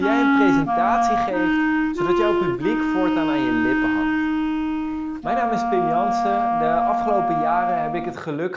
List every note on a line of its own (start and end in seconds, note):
0.01 0.65 C#4
0.65 1.30 A#3
1.30 1.94 D#4
1.94 2.58 F4
2.58 5.19 D#4
5.22 8.16 A#3